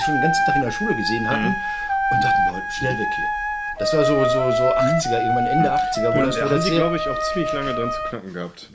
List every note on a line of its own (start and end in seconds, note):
0.00 0.62 G5
0.64 1.88 G#5
1.88 2.51 G5
2.51 3.76 G#5
3.77 4.39 D#5
4.39 5.01 E5
5.02 5.94 F#5
5.94 6.25 E5
6.26 8.13 D#5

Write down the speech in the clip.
schon den ganzen Tag in der Schule gesehen hatten, und dachten, boah, schnell weg hier. Das war so, so, so 80er, irgendwann Ende 80er, wo Und das, da haben sie, glaube ich, auch ziemlich lange dran zu knacken gehabt.